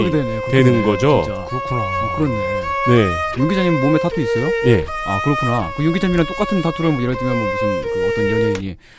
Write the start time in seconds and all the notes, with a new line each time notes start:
0.00 C5
1.48 C#5
2.25 C5
2.62 C#5
2.96 D#5
3.38 C5
4.10 A#4
4.87 D#5
5.59 C#5
7.12 C5
7.83 A#4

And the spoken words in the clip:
그렇게 되네. 되는 되네요, 거죠. 진짜. 그렇구나. 어, 그렇네. 네. 윤 기자님 몸에 타투 있어요? 예. 아 그렇구나. 그윤 기자님이랑 똑같은 타투를 뭐 예를 들면 뭐 무슨 그 어떤 연예인이